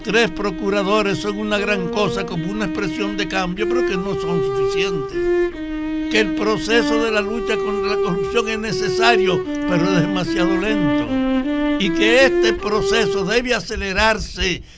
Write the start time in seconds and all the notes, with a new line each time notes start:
0.00 D#4
1.56 A#3
2.34 D#4
3.57 F4
3.93 G4
5.12 F4
5.53 D#4
6.69 D4
7.06 G4
8.67 F#4
9.44 D4
10.25 E4
10.67 D4
11.07 C4
11.43 D4
11.83 E4
12.19 F4
12.59 G4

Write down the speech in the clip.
tres procuradores son una gran cosa como una expresión de cambio, pero que no son suficientes. Que el proceso de la lucha contra la corrupción es necesario, pero es demasiado lento. Y que este proceso debe acelerarse